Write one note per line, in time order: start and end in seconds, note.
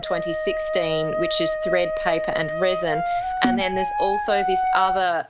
0.00 2.85 D#5
2.85 3.20 F5
3.20 3.56 F#5
3.57 4.27 G#5
4.27 4.98 F#5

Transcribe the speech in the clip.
2016, which is thread, paper, and resin. And then there's also this other